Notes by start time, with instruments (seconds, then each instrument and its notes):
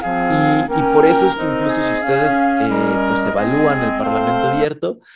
0.00 bassoon F3, clarinet C4, oboe G#4, flute F5
0.67 bassoon A#3, clarinet C#4, oboe A#4, flute G5
1.34 bassoon C4, clarinet D#4, flute D#5
1.67 oboe G#4
2.01 clarinet C#4, bassoon C#4, flute F5
2.67 bassoon G3, oboe A#4, flute D#5
3.35 bassoon G#3, clarinet C4, oboe G#4
4.01 bassoon A3, oboe C5, flute F5